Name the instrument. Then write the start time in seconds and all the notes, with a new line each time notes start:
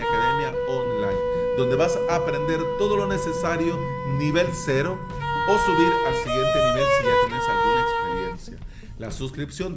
violin
0.00 A#4
0.52 B4
5.20 A#4
6.26 D#5
6.78 C#5
7.03 B4
7.29 A#4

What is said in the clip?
academia online, donde vas a aprender todo lo necesario nivel cero o subir al siguiente nivel si ya tenés alguna experiencia. La suscripción